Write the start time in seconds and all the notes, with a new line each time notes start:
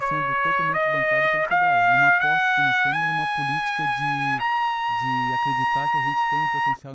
0.00 C#5
0.73 D#5
1.50 F5
2.20 F#5
2.92 G#5
4.39 A#5